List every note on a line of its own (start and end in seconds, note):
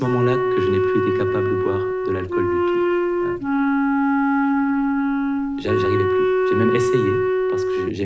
0.00 2.26 F#4
2.28 3.39 F4
3.39 5.64 C#4
5.64 7.90 F#4